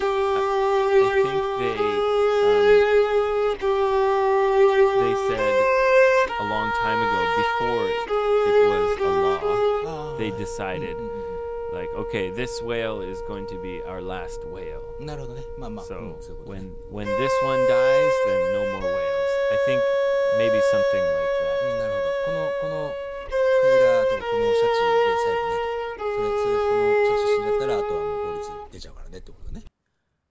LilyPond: \new Staff \with { instrumentName = "violin" } { \time 4/4 \tempo 4 = 67 g'2 gis'2 | g'2 c''4 ais'4~ | ais'4 gis'4 g'8 gis'8 ais'4~ | ais'1~ |
ais'2. c''4~ | c''4 cis''2.~ | cis''2 c''4 ais'4~ | ais'4 gis'2. | }